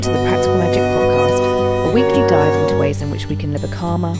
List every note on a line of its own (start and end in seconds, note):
0.00 0.96 B2
0.00 1.93 B3
0.00 2.91 F#4
0.00 1.95 D#5
0.96 1.93 B3
1.93 2.90 A#3
1.93 2.90 C#4
1.93 2.93 C#5